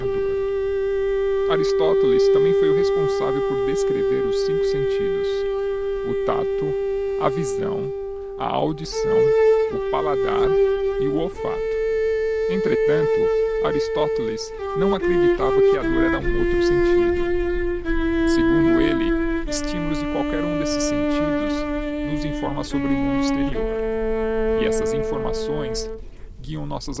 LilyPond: \new Staff \with { instrumentName = "viola" } { \time 4/4 \tempo 4 = 74 g'1~ | g'1~ | g'2. a'4 | g'2 a'2~ |
a'2 g'8 f'8 g'8 e'8 | f'2 e'2 | d'1 | cis'4 a2. | }